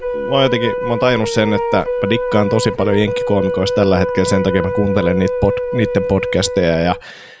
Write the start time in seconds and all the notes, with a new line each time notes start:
0.00 B4
1.21 A#4
1.83 B4
2.76 A#4
3.04 B4